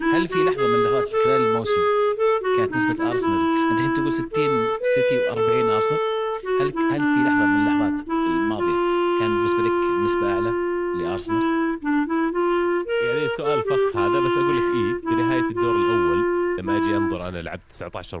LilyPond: \new Staff \with { instrumentName = "clarinet" } { \time 4/4 \tempo 4 = 112 e'8 fis'8 gis'4 a'4 gis'4 | a'8 fis'8 dis'8 e'16 fis'16 e'2 | a'4 b'4 a'2 | fis'8 e'8 d'2 e'4 |
f'1~ | f'4 e'4 d'8 e'8 f'4 | ais'4 a'8 g'8 f'2 | e'4 f'2 e'4 | }